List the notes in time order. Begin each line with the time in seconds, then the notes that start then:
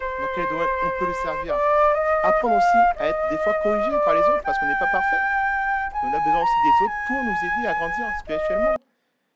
0.00 C5
1.48 D5
1.94 D#5
2.45 F5
2.95 D#5
3.91 D5
4.44 G5
5.92 G#5
6.41 A#5
6.86 G#5
8.27 D#5